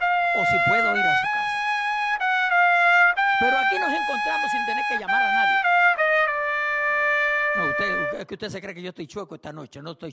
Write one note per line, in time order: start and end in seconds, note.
0.00 0.94 F5
0.94 1.23 F#5
1.23 2.18 G#5
2.20 2.50 F#5
2.50 3.13 F5
3.16 3.74 G5
3.74 5.00 G#5
5.07 5.63 G5
5.63 5.95 F5
5.97 6.26 D#5
6.26 8.16 D5